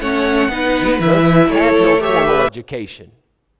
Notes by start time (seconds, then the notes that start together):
0.00 A3 C#4 C#5 F#5
0.48 B3 D#4 B4
0.99 E3 E4 E5
1.48 A3 A4 C#5
2.00 G4 C#5 E5
2.25 B4